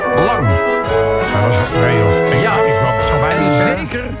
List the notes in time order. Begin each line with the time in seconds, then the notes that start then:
0.00 B3 F#4 B4 D5
0.34 A4
0.41 C#4 E4 G#4 E5
0.65 B3
0.84 A3 C#5 F#5
1.26 B3 D#4 B4
1.68 E3 B3 G#4 E5
2.50 A3 A4 C#5
3.35 D4 D5 F5